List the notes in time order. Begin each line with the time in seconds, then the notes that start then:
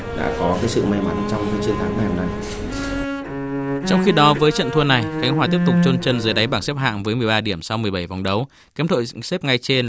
0.00 A#3
0.54 G#3
2.69 C#4
3.27 C#3
3.82 F#3
4.07 G#3
4.38 A#3
4.88 D#3
5.45 F3
5.99 A#2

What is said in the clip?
đã có cái sự may mắn trong cái chiến thắng ngày hôm nay. Trong khi đó với trận thua này, Khánh Hòa tiếp tục chôn chân dưới đáy bảng xếp hạng với 13 điểm sau 17 vòng đấu, kém đội xếp ngay trên